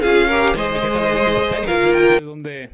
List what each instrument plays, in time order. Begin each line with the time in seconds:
0.00 cello C#4, viola F4, violin G#4 F5
0.27 viola G4, violin A#4
0.55 cello G#3, viola G#4, violin C5 D#5
1.65 cello A#3, viola F4, violin A#4 F5
1.93 violin G5